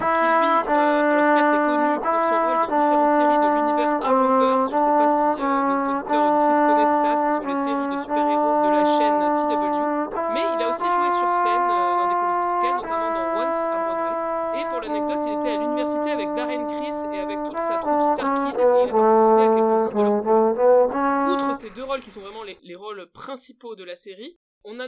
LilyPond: \new Staff \with { instrumentName = "trombone" } { \time 4/4 \tempo 4 = 89 e'4 d'2 e'4 | d'2 c'4 d'4 | cis'4 d'2 cis'4 | d'2. e'4 |
f'2. e'4~ | e'2 d'2~ | d'2 e'8 d'8 cis'8 b8 | a4. gis8 a8 b8 cis'4 | }